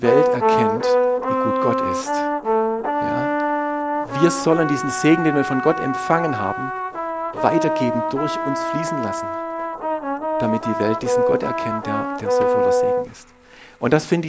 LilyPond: \new Staff \with { instrumentName = "trombone" } { \time 4/4 \tempo 4 = 147 b4 a4 b4 c'4~ | c'4 d'4 a4 d'4~ | d'2 cis'4 fis'4~ | fis'1~ |
fis'4 e'4 dis'2 | e'1 | dis'8 cis'8 dis'4 e'4 b4 | e'4 cis'4 b2 | }